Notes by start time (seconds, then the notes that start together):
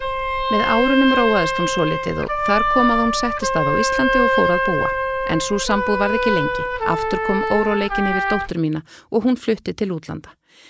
0.00 C5
2.27 D5
3.41 C5
5.67 B4
6.79 A4
7.89 G4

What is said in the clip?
Með árunum róaðist hún svo litið og þar kom að hún settist að á Íslandi og fór að búa. En svo sambúð varð ekki lengi. Aftur kom óróleikin yfir dóttur mína og hún flutti til útlanda.